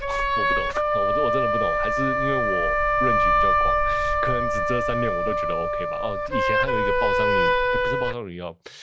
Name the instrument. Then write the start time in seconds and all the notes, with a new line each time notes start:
oboe
0.00 C#5
0.74 D5
6.30 C5
6.66 B4